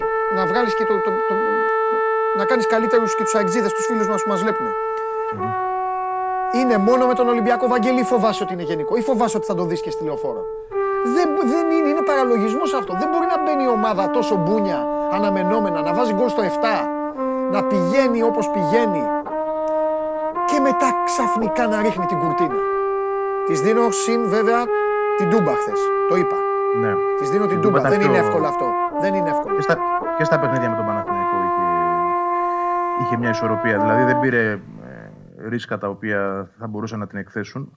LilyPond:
\new Staff \with { instrumentName = "trombone" } { \time 4/4 \tempo 4 = 56 a'1~ | a'4 fis'2. | a'2 g'2 | fis'4 d'2. |
c'4 d'4 dis'4 f'4 | dis'8 f'8 g'2 gis'4 | g'2 gis'8 f'8 d'8 g'16 f'16 | e'4 f'2 e'8 d'8 | }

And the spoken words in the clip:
να βγάλεις και το, το, το, να κάνεις καλύτερους και τους αεξίδες, τους φίλους μας που μας βλεπουν Είναι μόνο με τον Ολυμπιακό Βαγγέλη ή φοβάσαι ότι είναι γενικό, ή φοβάσαι ότι θα το δεις και στη λεωφόρο. Δεν, δεν είναι, είναι παραλογισμός αυτό. Δεν μπορεί να μπαίνει η ομάδα τόσο μπούνια, αναμενόμενα, να βάζει γκολ στο 7, να πηγαίνει όπως πηγαίνει και μετά ξαφνικά να ρίχνει την κουρτίνα. Της δίνω συν βέβαια την Τούμπα χθες. Το είπα. Ναι. Της δίνω την Την Τούμπα. Τούμπα Δεν ήταν είναι πιο- εύκολο αυτό. Δεν είναι εύκολο. Και στα, και στα παιχνίδια με τον Παναθηναϊκό είχε, είχε μια ισορροπία. Δηλαδή δεν πήρε ε, ρίσκα τα οποία θα μπορούσαν να την εκθέσουν.